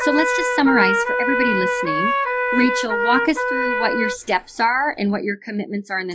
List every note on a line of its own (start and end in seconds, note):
0.00 0.62 B4
0.65 1.05 A#4
1.05 1.85 B4
1.85 2.25 C#5
2.25 2.87 B4
2.89 3.30 A#4
3.35 4.18 B4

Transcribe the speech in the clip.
So let's just summarize for everybody listening. Rachel, walk us through what your steps are and what your commitments are in the